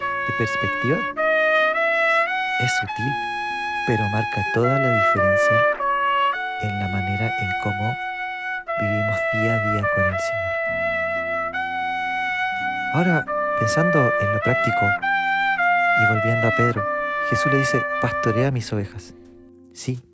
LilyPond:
\new Staff \with { instrumentName = "trumpet" } { \time 4/4 \tempo 4 = 104 cis''2 dis''4 e''4 | fis''4 gis''2. | e''4 d''4 cis''4 fis''4~ | fis''2. e''4~ |
e''4 d''8 e''2~ e''8 | fis''2. d''4~ | d''4 e''8 f''8 g''4 f''4 | e''4 d''2. | }